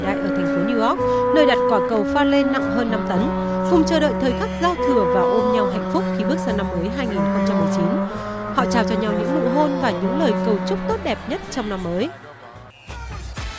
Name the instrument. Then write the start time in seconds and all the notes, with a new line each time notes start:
bassoon
0.00 C#4
0.94 B3
1.91 C#4
2.87 F#3
4.75 B3
5.71 F#3
7.13 G3
8.07 G#3
8.57 F#3
9.05 F3
10.01 F#3